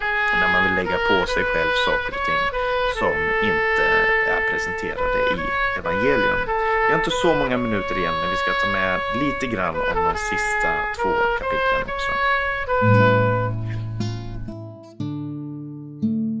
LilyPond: \new Staff \with { instrumentName = "oboe" } { \time 4/4 \tempo 4 = 142 gis'2 ais'4 b'4~ | b'4 cis''4 b'4 a'4~ | a'2.~ a'8. b'16~ | b'8. cis''4 b'4. a'8.~ |
a'8. b'4 cis''2~ cis''16~ | cis''2. b'8 a'8 | gis'2 ais'4 c''4 | cis''2 b'2 | }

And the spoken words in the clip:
När man vill lägga på sig själv saker och ting som inte är presenterade i evangelium. Vi har inte så många minuter igen men vi ska ta med lite grann om de sista två kapitlen också.